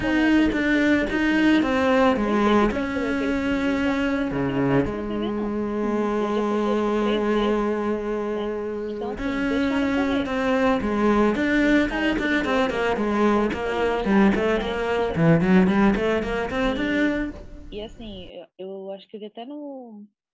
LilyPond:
\new Staff \with { instrumentName = "cello" } { \time 4/4 \tempo 4 = 111 dis'4 d'4 dis'4 c'4 | gis4 cis'2. | cis4 gis2.~ | gis1~ |
gis4 cis'2 c'4 | gis4 d'4 dis'8 d'8 c'8 ais8 | gis4 ais4 g8 a8 ais4 | e8 fis8 g8 a8 ais8 c'8 d'4 | }